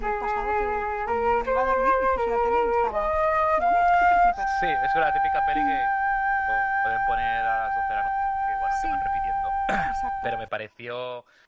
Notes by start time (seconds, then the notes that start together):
0.01 G#4
1.06 A#4
1.46 C5
2.17 A#4
2.91 D#5
3.59 F5
4.32 G5